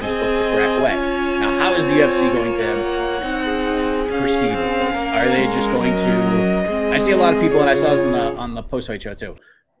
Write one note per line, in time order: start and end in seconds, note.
0.00 0.86 C4
0.00 0.88 G#4
0.00 0.86 D#5
0.00 2.58 G#5
0.86 1.72 C#4
0.86 3.20 F4
0.86 3.44 C#5
1.72 2.36 C4
2.37 3.22 A#3
2.59 4.09 F#5
3.20 4.08 C4
3.20 4.06 D#4
3.44 4.93 G#4
4.09 4.51 C#4
4.09 6.68 C#4
4.09 5.82 F5
4.52 4.94 C4
4.93 5.36 A#3
4.93 6.64 A#4
5.36 5.79 G#3
5.79 6.64 F#3
5.79 7.50 D#5
6.65 7.50 G#3
6.65 7.52 C4
6.65 8.36 G#4
7.50 8.36 C#3
7.50 8.38 F4
7.50 8.36 C#5